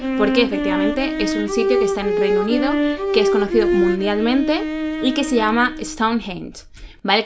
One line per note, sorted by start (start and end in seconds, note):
0.00 0.50 C4
0.51 0.97 D4
0.97 1.46 D#4
1.46 1.96 G4
2.00 2.49 G#4
2.49 2.97 D4
2.97 3.47 G4
3.49 3.98 F4
3.98 5.98 D#4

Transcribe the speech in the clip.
Porque efectivamente es un sitio que está en Reino Unido, que es conocido mundialmente y que se llama Stonehenge. ¿Vale?